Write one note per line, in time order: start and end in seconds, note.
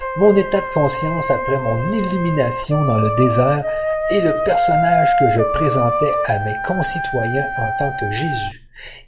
0.00 2.65 C5
2.69 3.59 D5
3.60 4.48 D#5
4.48 5.37 F5
5.37 6.27 D5
6.27 8.51 G5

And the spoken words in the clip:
mon état de conscience après mon illumination dans le désert et le personnage que je présentais à mes concitoyens en tant que Jésus.